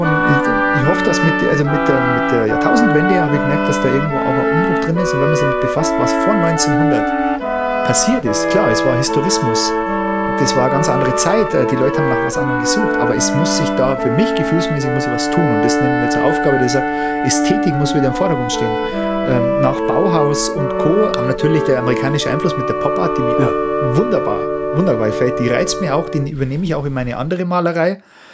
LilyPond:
<<
  \new Staff \with { instrumentName = "flute" } { \time 4/4 \tempo 4 = 73 d''2 e''4 fis''4 | e''2 d''4 e''4 | fis''4 e''4 d''4 cis''4~ | cis''4 d''4 cis''4 b'4 |
e''2 fis''2~ | fis''2. e''8 d''8 | cis''4 d''4 cis''4 d''4~ | d''1 | }
  \new Staff \with { instrumentName = "oboe" } { \time 4/4 fis'8 g'8 a'4 g'4 fis'4 | b'4 a'4 b'4 a'4~ | a'4 b'4 gis'4 a'4~ | a'2~ a'8 g'8 fis'4 |
b'4 a'2.~ | a'2 b'2 | a'1~ | a'1 | }
  \new Staff \with { instrumentName = "clarinet" } { \time 4/4 d'2 cis'4 d'4~ | d'4 cis'4 fis'4 e'4 | d'8 cis'8 b4 e'2~ | e'4 fis'4 e'4 d'4~ |
d'4 cis'4 d'2~ | d'2. e'4~ | e'4 fis'4 g'8 e'8 fis'4~ | fis'1 | }
  \new Staff \with { instrumentName = "bassoon" } { \time 4/4 b4 fis4 e4 d4 | g4 a4 b4 cis'4 | d'4 gis4 e4 a4 | g4 fis8 gis8 a8 ais8 b8 a8 |
g4 a4 d2~ | d4 d'8 cis'8 b8 a8 g4 | a4 fis4 a4 d4~ | d1 | }
>>